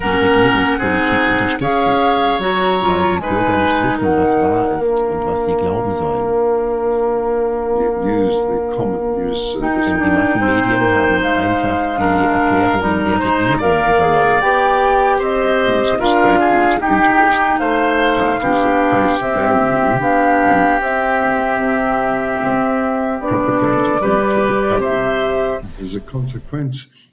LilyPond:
<<
  \new Staff \with { instrumentName = "flute" } { \time 4/4 \tempo 4 = 75 fis''2 f''4 ais''4 | gis''4 fis''4 f''2~ | f''1 | g''2 f''2 |
ais''4 f''4 g''4 dis''4 | f''4 g''4 f''2 | e''4 f''4 e''2~ | e''4 d''2 e''4 | }
  \new Staff \with { instrumentName = "oboe" } { \time 4/4 ais'4 gis'4 cis''2 | b'4 ais'2.~ | ais'1~ | ais'4 c''2 ais'4~ |
ais'8 c''8 d''2 c''4 | ais'8 gis'8 g'4 c''4 g'4~ | g'1~ | g'4. a'8 b'4 c''4 | }
  \new Staff \with { instrumentName = "clarinet" } { \time 4/4 cis'4 dis'4 gis'4 fis'8 f'8 | dis'2 d'2~ | d'1 | dis'2. d'4 |
dis'4 ais'8 gis'8 g'2 | f'4 dis'2 d'4 | c'4 d'4 c'2~ | c'4 d'4 g'2 | }
  \new Staff \with { instrumentName = "bassoon" } { \time 4/4 ais4 c'4 cis'4 fis4 | gis4 dis4 ais2~ | ais1 | dis'8 d'8 c'8 ais8 gis2 |
g8 gis8 ais4 b4 c'4 | d'4 dis'4 a4 b4 | c'4 b4 c'4 c4 | c'4 b4 g4 c4 | }
>>